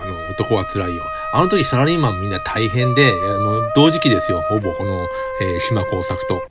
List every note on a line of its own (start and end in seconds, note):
0.00 2.77 D#5
2.79 3.67 D5
3.67 4.59 D#5
4.62 6.47 C5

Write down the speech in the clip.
あの、男は辛いよ。あの時サラリーマンみんな大変で、あの、同時期ですよ。ほぼこの、えー、島工作と。